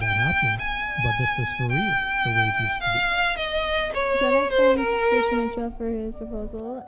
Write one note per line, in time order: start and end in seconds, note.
0.00 0.56 G5
0.58 1.68 G#5
1.68 2.80 G5
2.80 3.36 F5
3.36 3.92 D#5
3.94 4.50 C#5
4.50 4.76 C5
4.76 5.60 A#4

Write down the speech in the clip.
that happening, but this is for real, the way it used to be. Janak thanks Vishwamitra for his proposal,